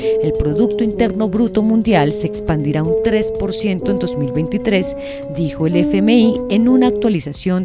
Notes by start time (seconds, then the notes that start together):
0.00 A3
0.48 G#3
0.94 F#3
1.89 G#3
2.84 A3
3.81 B3
4.76 C#4
5.71 D4
6.20 B3
6.68 G#3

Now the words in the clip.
El Producto Interno Bruto Mundial se expandirá un 3% en 2023, dijo el FMI en una actualización